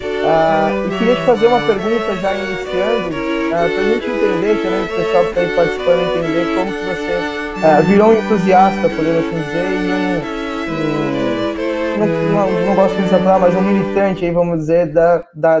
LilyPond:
<<
  \new Staff \with { instrumentName = "violin" } { \time 4/4 \tempo 4 = 135 d''2 e''4 fis''4 | e''4 fis''4 d''4 cis''4 | fis''4 b'4 e''2 | fis''4 d''4 e''4 fis''4~ |
fis''4 a''4 g''2~ | g''4 fis''2 e''4~ | e''4 d''4 c''4 b'4 | c''4 d''4 b'2 | }
  \new Staff \with { instrumentName = "violin" } { \time 4/4 a'4 b'4 cis''4 d''4 | cis''2 b'4 ais'4 | a'4 gis'4 a'4 cis''4 | a'4 b'4 a'2~ |
a'2 b'2 | a'1 | b'2 a'4 gis'4 | a'2 g'2 | }
  \new Staff \with { instrumentName = "viola" } { \time 4/4 fis'4 g'2 a'4~ | a'4 fis'2 e'4 | fis'4 e'2 a'4 | fis'2 e'4 d'4~ |
d'1 | e'4 d'2 e'4~ | e'1~ | e'4 d'2. | }
  \new Staff \with { instrumentName = "cello" } { \time 4/4 d'4 g4 fis8 e8 d4 | a4 ais4 b4 cis'4 | d'4 e'8 d'8 cis'8 b8 a4 | d'4 b4 cis'4 d'4~ |
d'4 fis4 g2 | cis'4 d'2 cis'4 | gis2 a4 e4 | a8 g8 fis4 g2 | }
>>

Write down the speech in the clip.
Uh, e queria te fazer uma pergunta já iniciando, uh, para a gente entender também, o pessoal que está aí participando, entender como que você uh, virou um entusiasta, podemos assim dizer, e um, um não, não, não, gosto muito dessa palavra, mas um militante aí, vamos dizer, da, da,